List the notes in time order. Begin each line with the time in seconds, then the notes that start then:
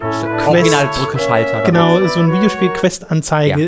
0.00 A2 C#4 E4 A4
0.24 B4
0.31 D4
0.54 A3 E4 A4 C#5
1.14 A#3 C#4 C#5 E5
1.71 B3 D4 F#4 D5
1.97 E4 B4
2.27 F#3 F#4 C#5
2.57 A#4